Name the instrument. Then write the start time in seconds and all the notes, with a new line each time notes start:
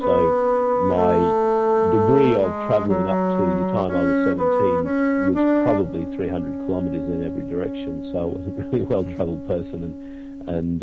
bassoon
0.00 B3
0.95 A3
2.41 G#3
2.88 F#3
3.87 C#4
4.37 B3
4.83 C#4
5.34 D4
5.81 C#4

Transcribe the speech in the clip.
So my degree of travelling up to the time I was 17 was probably 300 kilometres in every direction. So I really a well-travelled person, and and